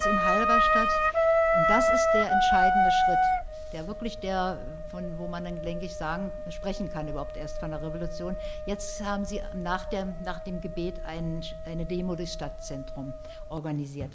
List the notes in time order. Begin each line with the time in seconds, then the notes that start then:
0.00 D#5
1.13 E5
2.26 F#5
3.39 D#5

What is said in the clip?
es in Halberstadt und das ist der entscheidende Schritt, der wirklich der, von wo man dann, denke ich, sagen, sprechen kann überhaupt erst von der Revolution. Jetzt haben sie nach, der, nach dem Gebet ein, eine Demo durchs Stadtzentrum organisiert.